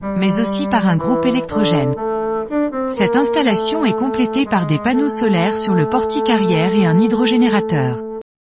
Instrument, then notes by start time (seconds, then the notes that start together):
bassoon
0.01 G3
0.97 E3
1.49 D3
1.95 A3
2.49 D4
2.71 C4
2.95 A#3
3.44 A3
4.44 G#3
4.91 A3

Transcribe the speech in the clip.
mais aussi par un groupe électrogène. Cette installation est complétée par des panneaux solaires sur le portique arrière et un hydrogénérateur.